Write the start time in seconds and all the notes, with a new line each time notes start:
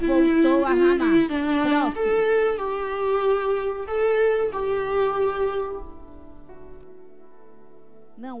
0.00 E4
0.67 F4
0.99 E4
1.29 D4
1.95 A4
2.57 G4
3.87 A4
4.52 G4